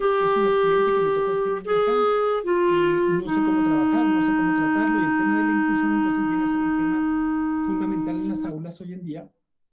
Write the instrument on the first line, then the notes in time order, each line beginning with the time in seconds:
clarinet
0.00 G4
1.64 G#4
2.43 F4
3.23 D#4